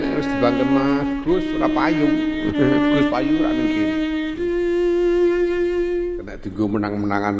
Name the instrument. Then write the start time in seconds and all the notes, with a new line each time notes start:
viola
0.00 C#4
1.30 D#4
2.53 D4
3.12 D#4
4.37 F4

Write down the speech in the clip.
wis dibangkena Gus ora payu. Gus payu ora ning kene. Hmm. kena dienggo menang-menangan